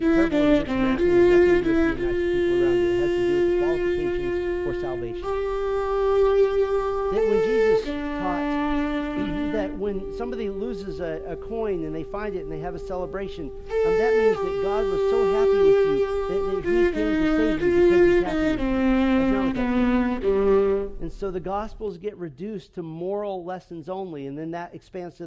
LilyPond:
\new Staff \with { instrumentName = "viola" } { \time 4/4 \tempo 4 = 92 e'8 d'8 c'8 f'4 e'8 f'4~ | f'1 | g'2. a'4 | d'2. g'4~ |
g'1~ | g'4 a'4 g'2~ | g'4. f'8 dis'4 f'4 | dis'8 c'4. b4 g4 | }